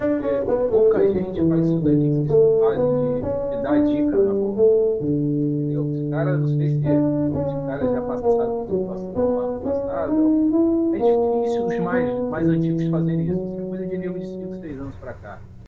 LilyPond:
\new Staff \with { instrumentName = "tuba" } { \time 4/4 \tempo 4 = 131 d'8 cis'8 b8 a8 g8 fis8 e4 | d4 a4 b4 cis'4 | d'4 g4 a4 d4~ | d2. d'4 |
cis'4 b4 ais4 fis4 | b4 cis'4 dis'4 e'4 | ais2 b4 e4~ | e4 fis2. | }